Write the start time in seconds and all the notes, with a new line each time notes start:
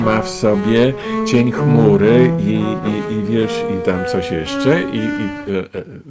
0.00 F#3
0.52 G#3
1.02 A3
1.57 D3
2.06 E3
2.59 F#3
2.88 G#3
3.40 A#3
3.93 B3
4.44 C#4
4.96 D4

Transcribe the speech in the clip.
ma w sobie cień chmury i, i, i wiesz, i tam coś jeszcze i, i